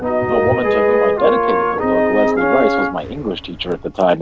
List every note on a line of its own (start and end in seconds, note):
0.00 0.29 B3
0.00 0.61 D#4
0.00 0.60 F#4
0.00 1.20 D#5
0.32 0.61 A#3
0.60 1.21 G#3
0.60 1.16 G#4
0.60 1.18 B4
1.16 1.80 A#3
1.16 1.75 F4
1.16 1.75 A#4
1.16 1.79 C#5
1.75 2.37 D#4
1.75 2.93 G#4
1.75 2.36 D#5
1.82 2.39 C4
2.36 2.97 C#4
2.36 2.98 C#4
2.36 2.94 F5